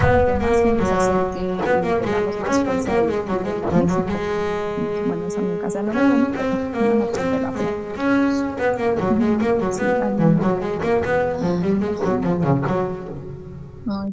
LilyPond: \new Staff \with { instrumentName = "double bass" } { \time 4/4 \tempo 4 = 147 b4 ais4 fis2 | b8 ais8 gis4 cis'8 c'8 ais8 gis8 | fis8 gis8 f8 fis8 gis2~ | gis2~ gis8 cis'4 c'8~ |
c'8 ais4 c'4 gis4 cis'8~ | cis'4 b8 ais8 fis8 gis8 ais8 fis8 | b4 e8 fis8 gis8 ais8 b4 | f8 g8 gis8 fis8 f8 cis8 fis4 | }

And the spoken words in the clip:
para que más gente se acerque y tengamos más fuerza y, venga a México. Y bueno, eso nunca se ha logrado, ¿no? Pero uno no pierde la fe. Sí, algún día. Ay, imagínense Ay,